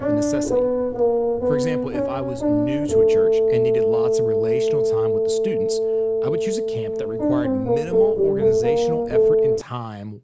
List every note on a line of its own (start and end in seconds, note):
0.00 0.48 D4
0.50 0.94 B3
0.94 1.41 A#3
1.41 1.89 B3
1.93 2.40 C#4
2.40 2.88 D4
2.88 7.19 A3
7.19 7.43 D4
7.43 7.65 C4
7.65 7.89 A#3
7.91 8.15 A3
8.17 8.39 G3
8.39 8.63 A3
8.63 9.11 A#3
9.11 9.59 A3